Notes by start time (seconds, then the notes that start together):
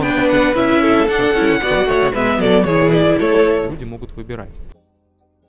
0.00 B3 D4 B4 G5
0.28 F#5
0.54 C#4 E4 E5
0.81 A4
1.07 D4 F#5
1.34 C#4 E4
1.61 B3 F#4 D5
1.85 A3 C#5
2.12 G#3 B3 B4 E5
2.38 F#3 A4 D5
2.64 E3 E4 G#4 C#5
2.92 D5
3.17 A3 A4 C#5